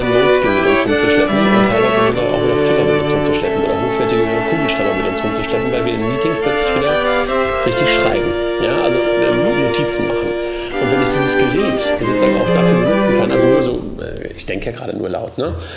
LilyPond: <<
  \new Staff \with { instrumentName = "violin" } { \time 4/4 \tempo 4 = 140 d''4 g''4 fis''4 e''4~ | e''4 d''2. | e''1~ | e''2. f''4 |
g''8 f''8 e''4 f''4 d''4~ | d''1~ | d''4 f''4 g''4 dis''8 d''8 | c''4 d''2 c''4 | }
  \new Staff \with { instrumentName = "violin" } { \time 4/4 b'4. cis''8 d''2 | cis''4 a'2.~ | a'1~ | a'2 cis''4 d''4~ |
d''4 c''2 ais'4~ | ais'1~ | ais'4 g'2. | c''2 b'4 g'4 | }
  \new Staff \with { instrumentName = "viola" } { \time 4/4 fis'4 g'4 a'4 b'4 | a'8 g'8 fis'2. | cis'1~ | cis'2 a'2 |
g'2 f'2~ | f'1~ | f'4 d'2 c'8 d'8 | dis'4 gis'4 g'8 f'8 e'4 | }
  \new Staff \with { instrumentName = "cello" } { \time 4/4 b4 e'4 d'4 g4 | a4 d2. | a1~ | a2. d'8 c'8 |
b4 c'8 ais8 a4 ais4~ | ais1~ | ais4 b2 c'8 ais8 | gis8 g8 f4 g4 c4 | }
>>